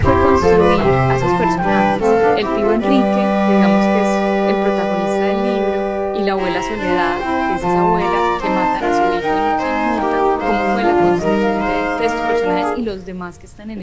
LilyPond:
<<
  \new Staff \with { instrumentName = "flute" } { \time 4/4 \tempo 4 = 150 c''4. d''8 e''4 a''4 | g''4 f''4 e''4 d''4~ | d''1~ | d''1 |
ais''4 a''4 g''4 a''4 | ais''4 a''4 f''4 g''4 | gis''4 g''4 f''2 | dis''8 f''2.~ f''8 | }
  \new Staff \with { instrumentName = "viola" } { \time 4/4 g'4 a'8 b'8 c''2 | b'4 a'4 g'8 a'8 b'4~ | b'1~ | b'1 |
c''1 | d''4 c''4 ais'2 | c''4 g'4 c''4 f'4 | ais'4 c''4 ais'4. gis'8 | }
  \new Staff \with { instrumentName = "saxophone" } { \time 4/4 e'4 f'4 g'4 f'8 e'8 | d'4 c'8 d'8 e'8 f'8 g'4~ | g'1~ | g'1~ |
g'4 f'4 e'4 f'4~ | f'4 dis'4 f'4 dis'4~ | dis'2. d'4 | dis'2. d'4 | }
  \new Staff \with { instrumentName = "double bass" } { \time 4/4 c'4 f4 c4 f4 | g4 a8 b8 c'4 g4~ | g1~ | g1 |
e'4 d'4 c'4 f4 | ais4 c'4 d'4 dis'4 | c'4 ais4 gis8 g8 gis8 f8 | g4 gis4 ais2 | }
>>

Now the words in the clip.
fue construir a esos personajes? El tío Enrique, que digamos que es el protagonista del libro, y la abuela Soledad, que es esa abuela que matan a su hijo y no se inmuta. ¿Cómo fue la construcción de, esos personajes y los demás que están en